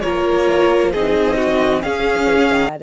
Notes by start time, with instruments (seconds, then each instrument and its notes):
0.00 cello A#3, viola F4, violin A#4 C#5
0.92 cello C4, viola D#4, violin G#4 D#5
1.37 violin F#4
1.82 viola C#4, cello C#4, violin G#4 F5